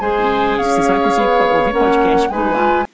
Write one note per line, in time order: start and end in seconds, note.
0.00 0.57 G#3
0.00 1.71 G#4
0.00 0.57 C5
0.00 0.57 G#5
0.57 1.16 C#4
0.57 2.29 C#5
0.57 1.71 F5
1.16 1.72 B3
1.71 2.29 A#3
1.71 2.28 C#4
1.71 2.30 F#5
2.29 2.85 G#3
2.29 2.55 D#4
2.29 2.85 B4
2.29 2.85 G#5
2.55 2.83 F4